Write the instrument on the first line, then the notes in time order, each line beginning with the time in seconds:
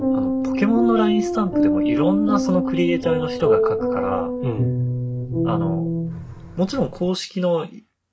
tuba
0.00 C4
0.75 F4
1.52 D4
2.27 C4
3.03 B3
3.42 A3
3.79 B3
4.57 B2
5.32 E3